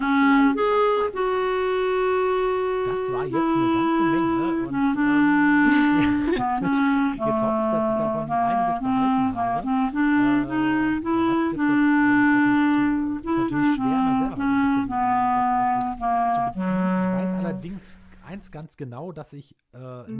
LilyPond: \new Staff \with { instrumentName = "clarinet" } { \time 4/4 \tempo 4 = 109 cis'4 gis'4 fis'2~ | fis'2 e'2~ | e'8 cis'8 d'2~ d'8 b8 | cis'4 a2 ais4 |
c'4 ais8 c'8 d'4 dis'4 | e'4 d'2. | e'8 d'8 c'4 cis'4 b4~ | b4 ais4 fis2 | }